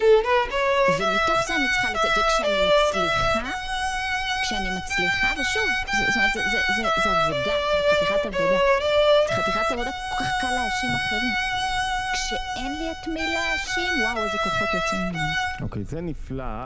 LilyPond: \new Staff \with { instrumentName = "violin" } { \time 4/4 \tempo 4 = 123 a'8 b'8 cis''4 e''4 fis''4 | e''4 d''4 e''4 fis''4~ | fis''2 g''4 fis''4 | g''4 fis''4 e''4 d''4~ |
d''4 cis''4 d''4 e''4 | fis''1~ | fis''2. g''4 | fis''4 e''2 fis''4 | }